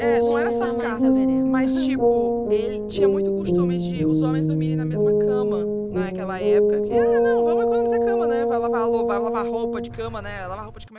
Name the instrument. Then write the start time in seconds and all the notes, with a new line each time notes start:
tuba
0.00 A#3
0.98 C4
1.98 A#3
2.45 G#3
2.96 G3
3.46 F3
3.95 D#3
4.93 G#3
5.93 F#3
6.40 G#3
6.91 A#3